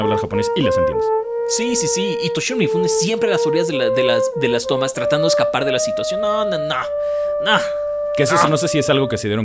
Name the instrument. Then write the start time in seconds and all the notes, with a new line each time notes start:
horn
0.00 A4
0.31 A#4
0.61 C5
0.92 A4
1.23 A#4
2.48 A4
3.09 A#4
3.71 C5
4.32 A#4
4.63 C5
4.95 D5
5.54 D#5
6.81 D5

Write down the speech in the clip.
hablar japonés y las entiendes. Sí, sí, sí. Y Toshiro Mifune siempre a las orillas de, la- de las, de las tomas tratando de escapar de la situación. No, no, no. No. Que es eso, no sé si es algo que se dieron